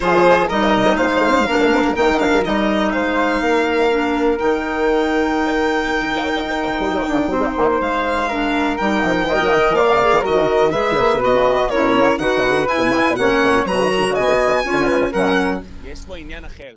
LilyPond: <<
  \new Staff \with { instrumentName = "violin" } { \time 4/4 \tempo 4 = 123 c''4 dis''4 f''2 | g''8 f''8 dis''4 f''2~ | f''4 g''2.~ | g''1 |
f''2 g''2 | f''4 dis''4 e''4 dis''4 | cis''4 fis''4 gis''4 fis''4 | ais''4 gis''2 fis''4 | }
  \new Staff \with { instrumentName = "flute" } { \time 4/4 gis'4 ais'4 c''4 ais'4~ | ais'2 c''4 ais'4~ | ais'1~ | ais'2. c''4~ |
c''4 ais'2 dis''4 | d''4 ais'4 b'2 | ais'4 b'2 cis''4 | b'8 ais'8 dis''4 cis''8 b'8 ais'4 | }
  \new Staff \with { instrumentName = "clarinet" } { \time 4/4 f'4 dis'2 d'4 | dis'8 d'8 dis'2. | d'4 dis'2.~ | dis'1~ |
dis'4 d'4 dis'4 ais'4~ | ais'8 gis'8 fis'4 gis'4 fis'4 | e'4 fis'4 e'4 cis'4 | fis'2 f'4 cis'4 | }
  \new Staff \with { instrumentName = "bassoon" } { \time 4/4 f4 g4 gis4 ais4 | dis4 g4 gis4 ais4~ | ais4 dis2.~ | dis4 dis'4. d'8 c'8 ais8 |
gis2 g8 f8 dis4 | ais4 dis4 gis8 ais8 b4 | cis'4 dis'4 e'4 ais4 | fis4 b4 cis'4 fis4 | }
>>